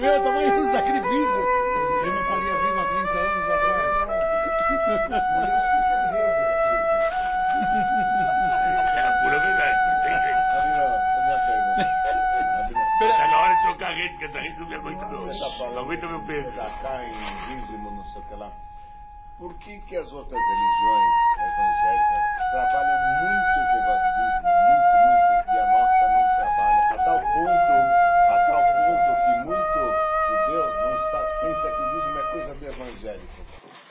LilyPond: \new Staff \with { instrumentName = "flute" } { \time 4/4 \tempo 4 = 59 g'4 b'4 cis''4 d''4 | e''4 fis''4 e''4 fis''4~ | fis''1~ | fis''8 a''4 gis''2~ gis''8~ |
gis''1 | ais''4 gis''4 fis''2 | f''4 fis''4 gis''8 fis''16 gis''16 f''4~ | f''4 dis''2. | }